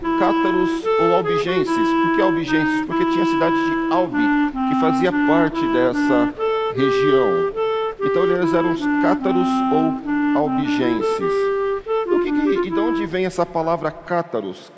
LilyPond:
\new Staff \with { instrumentName = "clarinet" } { \time 4/4 \tempo 4 = 147 e'2 a'4 gis'8 fis'8 | e'2 dis'4 e'4~ | e'2 d'4 c'4~ | c'8 d'4 e'4 d'4 a'8~ |
a'8 g'2 a'4 g'8~ | g'8 e'4 d'4 c'4.~ | c'8 d'4 c'8 d'8 e'8 a'8 g'8~ | g'4 a'8 f'8 d'8 g'16 f'16 e'4 | }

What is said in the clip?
cátaros ou albigenses. Por que albigenses? Porque tinha a cidade de Albi, que fazia parte dessa região. Então eles eram os cátaros ou albigenses. O que, que, e de onde vem essa palavra cátaros?